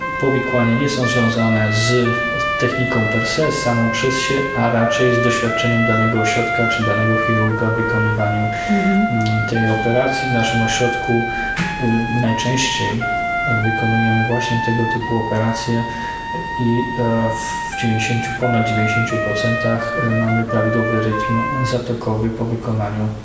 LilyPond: \new Staff \with { instrumentName = "trumpet" } { \time 4/4 \tempo 4 = 88 c''4. d''8 e''4 d''4 | e''4 c''2 d''4 | e''4 f''4 d''4 ais'4 | f''2 g''2~ |
g''4 gis''4 ais''4 f''4 | g''4 a''4 ais''2~ | ais''2 g''4 f''4 | dis''4 d''8 dis''16 f''16 d''4 c''4 | }